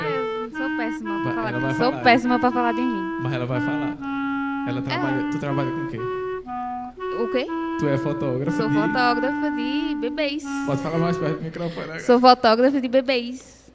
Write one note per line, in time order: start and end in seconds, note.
0.00 0.50 A4
0.51 1.01 D#4
1.01 1.48 E4
1.48 1.97 D#4
1.99 2.22 E4
2.22 2.46 D#4
2.47 3.46 E4
3.50 3.96 D4
3.96 4.94 C#4
4.94 5.44 D4
5.45 5.94 E4
5.94 6.42 F#4
6.42 6.92 B3
6.96 7.44 F#4
7.44 8.42 E4
8.42 10.40 D4
10.40 10.89 C#4
10.90 11.40 F#4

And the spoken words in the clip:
Ah, eu sou péssima pra Vai- ela falar. vai Sou falar. péssima pra falar de mim. Mas ela vai falar. Ela trabalha. Tu trabalha com o quê? O quê? Tu é fotógrafa Sou de... fotógrafa de bebês. Pode falar mais perto do microfone agora. Sou fotógrafa de bebês.